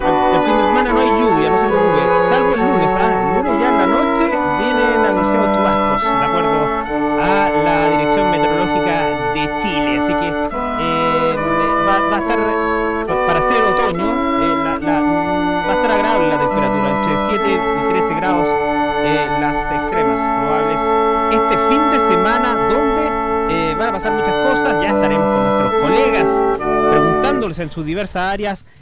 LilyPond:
<<
  \new Staff \with { instrumentName = "oboe" } { \time 4/4 \tempo 4 = 70 b'4 cis''2. | e''4 fis''4 e''2 | fis''1~ | fis''16 e''4 d''4 cis''4 d''8.~ |
d''16 e''4 fis''2 e''8.~ | e''4~ e''16 fis''2 e''8.~ | e''1 | fis''4 e''2 d''4 | }
  \new Staff \with { instrumentName = "flute" } { \time 4/4 fis'8 gis'8 a'4 b'4 a'4 | gis'8 ais'8 b'2 a'4~ | a'1~ | a'16 b'2 a'4.~ a'16~ |
a'2~ a'16 b'4.~ b'16~ | b'16 a'2.~ a'8.~ | a'1~ | a'4 b'4 a'8 g'8 fis'4 | }
  \new Staff \with { instrumentName = "saxophone" } { \time 4/4 d'4 e'8 fis'8 gis'4 fis'4 | e'4 d'2 cis'4 | d'1~ | d'16 b4 e'2 fis'8.~ |
fis'16 e'4 d'2~ d'8.~ | d'16 cis'4 d'2 cis'8.~ | cis'1 | d'2 cis'4 a4 | }
  \new Staff \with { instrumentName = "bassoon" } { \time 4/4 b4 a4 f4 fis4 | cis'4 b8 a8 g4 a4 | d2.~ d16 d'8.~ | d'16 gis2 a4 b8.~ |
b16 cis'4 d'4 b4 g8.~ | g16 a4 d2 a8.~ | a1 | d4 g4 a4 d4 | }
>>